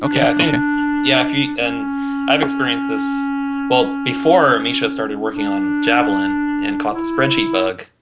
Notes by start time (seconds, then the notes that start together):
0.00 D4
1.60 C#4
5.33 D4
6.92 E4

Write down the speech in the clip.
Okay, Yeah, I think. okay. Yeah, if you and I've experienced this. Well, before Micha started working on Javelin and caught the spreadsheet bug,